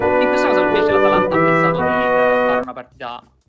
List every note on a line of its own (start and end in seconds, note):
0.00 0.66 B3
0.00 1.30 D4
0.00 0.87 F#4
0.00 0.86 B4
0.70 0.89 A3
0.86 1.11 G3
0.86 2.64 B4
0.86 1.31 D5
1.14 1.31 F#3
1.30 1.75 E3
1.30 1.74 G4
1.30 1.76 E5
1.77 2.64 B3
1.77 2.64 F#4
1.77 2.64 D#5